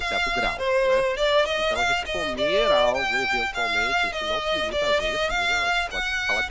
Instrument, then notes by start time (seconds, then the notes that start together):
violin
0.00 F5
0.58 C5
1.17 D5
1.45 D#5
1.75 F5
2.05 D#5
2.37 D5
2.94 G5
3.54 F5
4.12 D#5
4.71 D5
5.00 D#5
5.29 F5
5.90 F#5